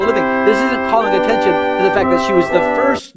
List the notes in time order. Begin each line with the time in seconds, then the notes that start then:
0.00 C4 E4 G4 C5
0.97 B3 D4 G5
1.98 C4 E5
2.49 B3 D4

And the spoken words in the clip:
the living. This isn't calling attention to the fact that she was the first